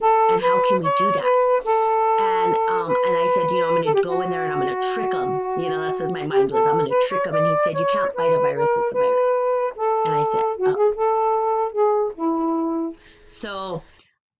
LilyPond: \new Staff \with { instrumentName = "saxophone" } { \time 4/4 \tempo 4 = 148 a'4 b'4 cis''4 b'4 | a'2. b'4~ | b'4. a'16 g'16 fis'2~ | fis'2.~ fis'8 g'8 |
a'4 b'8 cis''8 d''4 cis''4 | b'4 ais'4 b'2 | a'2 fis'8 gis'8 a'4~ | a'4 gis'4 e'2 | }